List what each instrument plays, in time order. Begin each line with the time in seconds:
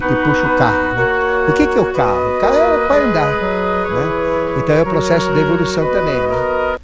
0.00 bassoon B3, clarinet D#4, oboe F#4, flute B4
0.93 bassoon A#3, clarinet F#4, flute C#5
1.93 bassoon B3, oboe B4, flute D#5
2.40 bassoon A#3
2.90 bassoon G#3, clarinet G#4
3.40 bassoon F#3
3.84 bassoon E3, flute C#5
4.83 bassoon F#3, clarinet F#4, oboe A#4
5.80 bassoon B3, oboe B4, flute D#5
6.30 oboe A#4